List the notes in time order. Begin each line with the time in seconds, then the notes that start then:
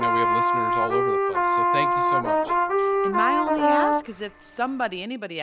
0.00 F4
0.89 G4
1.34 F4
2.24 D#4
2.48 F4
2.69 G4
3.13 F4
3.46 D#4
3.58 D4